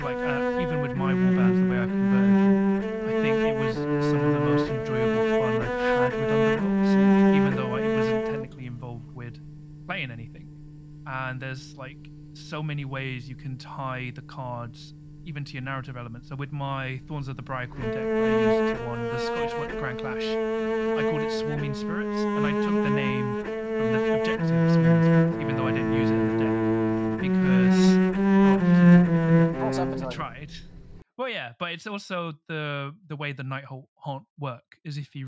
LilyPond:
\new Staff \with { instrumentName = "cello" } { \time 4/4 \tempo 4 = 64 b4 fis4 g4 a4 | d4 a4 b8 a8 g4 | a4 d2.~ | d1~ |
d2. a4 | ais4 a2 gis4~ | gis4 a4 e4 a,4~ | a,4 fis4 g8 f8 e8 c8 | }